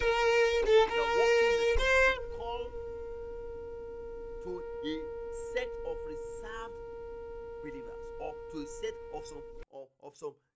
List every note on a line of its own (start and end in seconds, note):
0.00 0.63 A#4
0.65 0.87 A4
0.89 1.76 A#4
1.78 2.17 C5
2.17 9.62 A#4